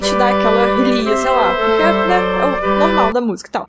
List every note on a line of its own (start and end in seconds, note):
0.00 1.03 G3
0.00 1.55 G4
0.00 1.05 B4
0.00 1.04 D5
1.03 1.30 C4
1.03 2.61 C5
1.03 2.08 E5
1.31 1.57 B3
1.55 1.80 A3
1.55 2.60 A4
1.80 2.05 G3
2.05 2.57 F#3
2.05 3.12 D5
2.60 3.12 G3
2.60 3.12 G4
2.60 3.12 B4